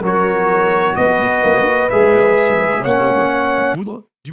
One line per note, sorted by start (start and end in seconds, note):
0.00 0.96 F#3
0.00 1.90 F#4
0.00 0.94 A#4
0.00 0.95 C#5
0.95 1.42 B3
0.95 2.81 B4
0.95 1.89 D#5
1.42 1.88 A#3
1.89 2.84 G#3
1.89 2.85 G#4
1.89 2.83 E5
2.81 3.75 A#3
2.81 3.75 C#4
2.81 3.74 C#5
2.81 3.75 F#5